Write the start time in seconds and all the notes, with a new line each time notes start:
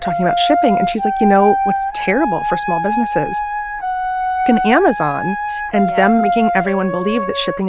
0.00 F5
0.97 G5
1.90 G#5
3.80 F#5
4.75 G#5
5.71 F5
6.65 C#5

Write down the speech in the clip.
talking about shipping, and she's like, you know, what's terrible for small businesses? Can Amazon and them making everyone believe that shipping